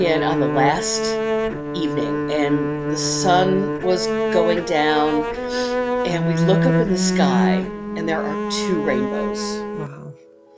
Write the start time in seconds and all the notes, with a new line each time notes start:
0.00 D3
0.75 A3
1.53 D3
3.81 A3
4.59 A#3
5.35 B3
6.10 E3
6.87 F#3
7.63 G#3